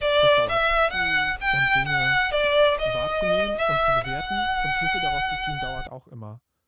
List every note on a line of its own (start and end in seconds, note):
0.01 0.47 D5
0.48 0.90 E5
0.90 1.36 F#5
1.40 1.85 G5
1.85 2.31 F#5
2.31 2.77 D5
2.78 3.58 D#5
3.58 4.04 E5
4.04 5.87 F#5